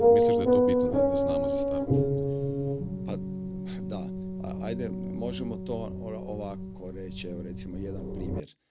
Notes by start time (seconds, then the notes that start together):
0.00 A#3
0.45 B3
0.92 C#4
1.89 C#3
2.79 F#3